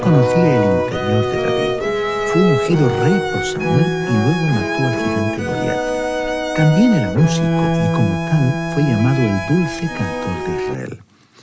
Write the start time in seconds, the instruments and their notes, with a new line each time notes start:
0.00 double bass B2, horn D#4, saxophone F#4, violin B4
0.91 double bass B3, horn F#4, saxophone B4, violin D#5
1.35 double bass A#3
1.80 double bass G#3, horn G#4, violin E5
2.69 double bass D#3, horn F#4, violin F#5
3.59 double bass E3, violin G#5
4.03 double bass F#3
4.50 double bass G#3, horn E4
4.96 double bass A3
5.37 double bass B3, horn D#4, violin F#5
7.18 double bass E3, horn E4, violin G#5
8.98 double bass E4
9.86 horn B3, double bass D#4
10.33 horn F#4